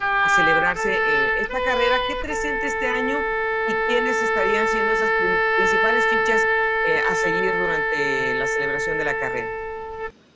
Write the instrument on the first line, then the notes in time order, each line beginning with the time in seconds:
oboe
0.00 G4
0.74 A4
1.49 B4
2.27 A4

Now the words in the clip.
a celebrarse eh, esta carrera. ¿Qué presente este año y quiénes estarían siendo esas principales fichas eh, a seguir durante la celebración de la carrera?